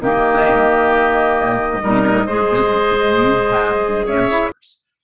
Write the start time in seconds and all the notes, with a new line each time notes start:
0.00 D#3 A#3 G4 D#5
1.82 G3 D#4 A#4
2.26 G#3 G#4 C5
4.06 C#4 C#5 E5
4.30 E4